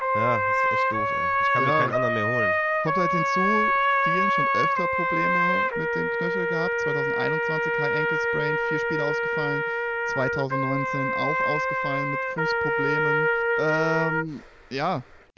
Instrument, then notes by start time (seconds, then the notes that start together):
trumpet
0.00 C5
0.92 C#5
1.91 D#5
2.86 C#5
4.75 C5
5.71 A#4
10.50 C5
12.36 A#4